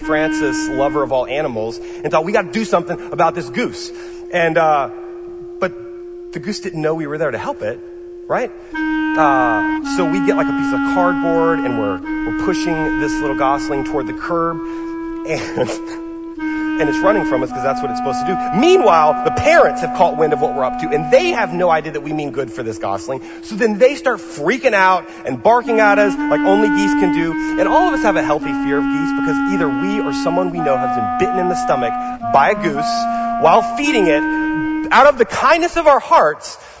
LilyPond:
\new Staff \with { instrumentName = "clarinet" } { \time 4/4 \tempo 4 = 55 dis'4 f'2.~ | f'1 | dis'4 cis'2 dis'4~ | dis'4 e'2 dis'4 |
b1 | e'2.~ e'8 cis'8 | d'4 dis'4 cis'2 | b4. ais16 gis16 ais4 dis'4 | }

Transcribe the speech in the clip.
francis lover of all animals and thought we got to do something about this goose and uh, but the goose didn't know we were there to help it, right? Uh, so we get like a piece of cardboard and we're, we're pushing this little gosling toward the curb and, and it's running from us because that's what it's supposed to do. Meanwhile, the parents have caught wind of what we're up to and they have no idea that we mean good for this gosling. So then they start freaking out and barking at us like only geese can do. And all of us have a healthy fear of geese because either we or someone we know has been bitten in the stomach by a goose while feeding it out of the kindness of our hearts